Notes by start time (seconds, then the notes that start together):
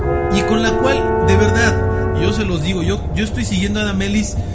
0.00 C#3 B3 F4 G#4
0.61 A3 F#4
1.21 F#2 C#4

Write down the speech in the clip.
y con la cual, de verdad, yo se los digo, yo, yo estoy siguiendo a Adam Ellis,